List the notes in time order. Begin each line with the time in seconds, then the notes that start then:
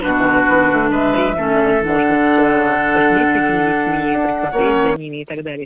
0.00 B2 D4 F#4 B4
0.48 B3
0.72 A3
0.90 G#3 B4 E5
1.36 A3 C#4 A4
1.83 D3 D4 F#5
4.10 D4
4.51 A#3 C#4 C#5